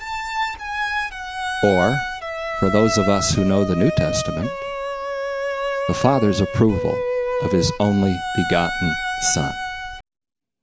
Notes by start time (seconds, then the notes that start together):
0.00 A5
0.59 G#5
1.11 F#5
2.21 E5
3.34 D#5
4.42 C#5
6.69 B4
7.79 F#5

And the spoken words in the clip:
Or, for those of us who know the New Testament, the Father's approval of his only begotten Son.